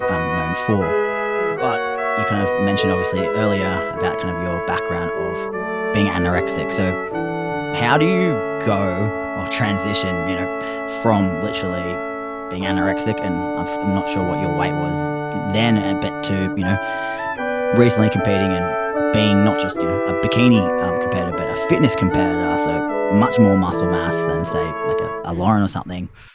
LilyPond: <<
  \new Staff \with { instrumentName = "trumpet" } { \time 4/4 \tempo 4 = 76 dis''4 e''4 fis''8 e''8 dis''4 | e''4 cis''2 d''4 | e''4 fis''4 e''2~ | e''1 |
fis''1~ | fis''4 g''8. a''16 g''2 | fis''4 e''4 d''4 e''4 | fis''4 e''4 d''4 cis''4 | }
  \new Staff \with { instrumentName = "horn" } { \time 4/4 b'2 cis''4 b'4~ | b'4 a'2.~ | a'1~ | a'1~ |
a'1~ | a'2 d''4 e''4 | d''4 b'2 a'4~ | a'4 b'4 a'8 gis'8 a'4 | }
  \new Staff \with { instrumentName = "trombone" } { \time 4/4 fis'4 gis'4 fis'2 | e'2. a4 | cis'4 d'4 cis'2~ | cis'1 |
d'1~ | d'4 e'4 b'4 a'4~ | a'4 g'4 fis'4 e'4 | d'4. b8 e'2 | }
  \new Staff \with { instrumentName = "tuba" } { \time 4/4 b4 gis4 ais4 b8 a8 | gis4 a4. g8 fis4 | g8 fis8 e8 d8 a2~ | a1 |
d'2 d2 | d'4 cis'4 b4 cis'4 | d'4 e'4 b4 cis'4 | d'4 gis4 e4 a4 | }
>>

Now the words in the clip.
Um, known for. Mm. But you kind of mentioned obviously earlier about kind of your background of being anorexic. So how do you go or transition, you know, from literally being anorexic and I'm, I'm not sure what your weight was then, uh, but to, you know, recently competing and being not just, you know, a bikini um, competitor, but a fitness competitor. So much more muscle mass than say like a, a Mm. Lauren or something.